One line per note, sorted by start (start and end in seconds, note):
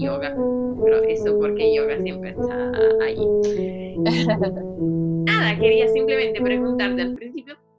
0.00 0.36 C#4
0.36 0.76 B3
0.79 1.19 A3
1.19 1.59 G#3
1.59 1.96 A3
1.96 2.36 F#3
2.38 2.76 B3
2.76 3.16 A3
3.17 3.55 G#3
3.55 3.95 F#3
3.95 4.35 E3
4.38 4.77 F#3
4.77 5.57 E3
5.59 6.38 A3
6.38 7.16 B3